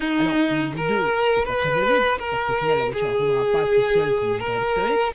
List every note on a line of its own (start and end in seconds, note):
0.00 0.73 D#4
0.76 1.45 A#4
1.45 2.18 B4
2.18 2.91 A#4
2.93 4.39 G#4
4.39 5.13 A#4